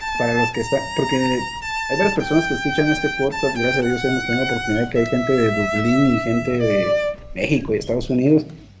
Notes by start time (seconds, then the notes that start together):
0.00 A5
0.54 A#5
1.61 A5
2.19 G5
3.31 A5
3.55 G5
3.82 F#5
4.95 E5
6.59 D5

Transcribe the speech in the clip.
para los que están, porque hay varias personas que escuchan este podcast, gracias a Dios hemos tenido la oportunidad de que hay gente de Dublín y gente de México y Estados Unidos.